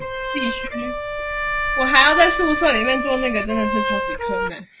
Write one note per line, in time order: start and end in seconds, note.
0.00 0.70 C5
0.70 3.48 D5
3.48 4.17 C5
4.19 4.50 A#4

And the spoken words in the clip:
必须。我还要在宿舍里面做那个，真的是超级困难。